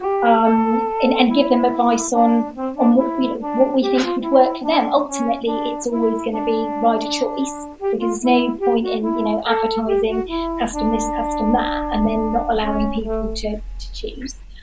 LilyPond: \new Staff \with { instrumentName = "saxophone" } { \time 4/4 \tempo 4 = 143 g'4 a'2 e'4~ | e'4 d'4 c'8 d'8 e'4 | d'4 g'8 f'8 e'4 d'4 | cis'4 d'4 e'4 d'4~ |
d'2~ d'8 g'8 f'8 e'8~ | e'8 g'8 fis'8 e'4 a'4 g'8 | fis'8 e'4 d'2~ d'8~ | d'2 cis'4 a4 | }